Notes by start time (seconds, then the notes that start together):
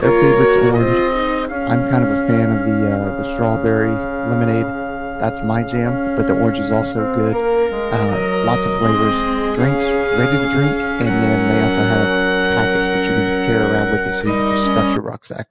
0.00 A#3 F4 A#4 C#5
0.37 F#4
0.73 C4 F4 G#4 D#5
1.14 D#4
1.48 C#4 F5
3.00 C#3
5.82 C#4
6.96 C4
7.31 A#3 A#4
7.70 G#3
8.08 F#3 D#5
8.81 G#3 C4 G#4
9.56 C#3 C#4 F5
11.05 F#3 A#4 F#5
14.25 G3 D#4 D#5
14.63 C#4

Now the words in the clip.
Their favorite's orange. I'm kind of a fan of the, uh, the strawberry lemonade. That's my jam, but the orange is also good. Uh, lots of flavors, drinks ready to drink. And then they also have packets that you can carry around with you so you can just stuff your rucksack